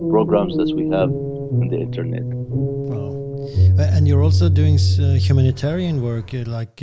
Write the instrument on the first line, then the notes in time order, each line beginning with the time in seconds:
tuba
0.00 E3
0.27 F3
0.49 D#3
1.01 C#3
1.51 B2
2.54 C#3
3.54 F#2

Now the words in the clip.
programs that we have in the internet. Wow. And you're also doing uh, humanitarian work, uh, like